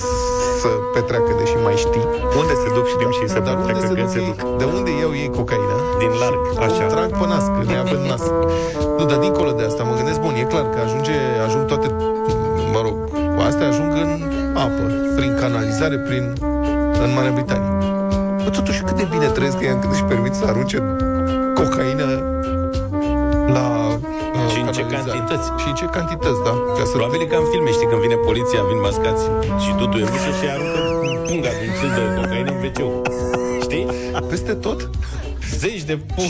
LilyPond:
\new Staff \with { instrumentName = "bassoon" } { \time 4/4 \tempo 4 = 55 b4 ais4 b4 fis4 | b,4 b4 a8 g8 fis8 e8 | d4 a2. | d'4 cis'2 d'4 |
g4~ g16 fis16 a16 fis16 g4 c'4~ | c'4 d'4 dis'4 e'4 | b4 ais4 b8 a8 g8 fis8 | e4 fis4 b,2 | }